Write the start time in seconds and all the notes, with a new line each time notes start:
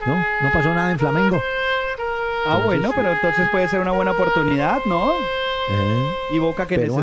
0.00 G#4
0.99 A#4
1.32 C5
1.97 A#4
2.89 G#4
3.92 A#4
4.57 C5